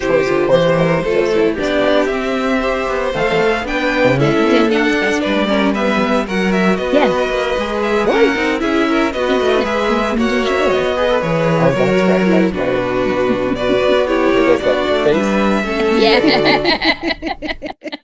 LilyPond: <<
  \new Staff \with { instrumentName = "violin" } { \time 4/4 \tempo 4 = 115 c''2. d''4 | e''2 f''4 g''4 | e''4 fis''4 d''4 e''4 | fis''8 e''8 dis''2 e''8 fis''8~ |
fis''8 e''4 dis''4 e''4 fis''8 | e''8 dis''4 cis''2~ cis''8 | b'2 d''4 cis''4 | d''4 e''2 d''4 | }
  \new Staff \with { instrumentName = "violin" } { \time 4/4 g'4 c''8 ais'8 a'4 g'4~ | g'4 c''2 b'4 | a'2 b'8 ais'8 b'4 | ais'4 b'2~ b'8 ais'8~ |
ais'8 gis'8 ais'8 b'2 cis''8~ | cis''4 b'4. ais'4. | fis'2 b'4 g'4 | fis'4 b'4 a'2 | }
  \new Staff \with { instrumentName = "viola" } { \time 4/4 e'8 f'8 g'4 f'8 e'8 d'4 | c'4 g'4 a'4 d'4 | e'4 d'4. cis'8 b4 | fis'2~ fis'8 gis'4 cis'8 |
dis'8 e'4 fis'4 gis'4 fis'8~ | fis'4 gis'16 a'16 gis'4 fis'4 e'8 | d'2 fis'4 e'4 | d'2 cis'4 fis'4 | }
  \new Staff \with { instrumentName = "cello" } { \time 4/4 c8 d8 e4 a4 b4 | c'4. b8 a4 b4 | cis'4 d'4 g2 | fis4 b4 ais8 gis4 ais8 |
c'8 cis'4 b8 a8 gis4 ais8~ | ais8 b4 e4 fis4. | b,2~ b,8 b4 ais8 | b8 a8 g4 a4 d4 | }
>>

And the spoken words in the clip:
choice, of course, would have to be Josie and the Pussycats. love it. With Mhm. Danielle's best friend, Seth Green. Yeah. What? He's in it. He's in du jour. Oh, that's right. That's right. he does the face. Yeah.